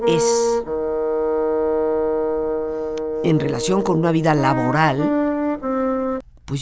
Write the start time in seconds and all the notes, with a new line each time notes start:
0.00 A#3
0.65 D#3
4.34 D#4
4.96 D4
5.61 C4